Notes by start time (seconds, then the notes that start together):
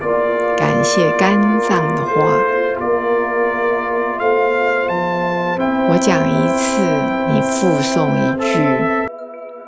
0.00 A#3 F4 D5
1.37 A#4
2.06 A3 C5
2.13 C5
2.80 A#3 A#4 D5
4.19 A3 C5 F5
4.88 F3 A5
5.56 C4 E4 G5
8.38 A4 E5